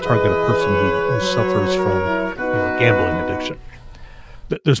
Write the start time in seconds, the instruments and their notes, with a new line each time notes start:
0.00 bassoon E3, horn G#4, oboe B4, violin D#5
0.59 violin C#5
1.19 bassoon F#3, horn F#4
1.76 oboe A#4
2.05 horn E4
2.34 bassoon B2, horn D#4, oboe F#4, violin B4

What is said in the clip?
target a person who who suffers from you know a gambling addiction. There's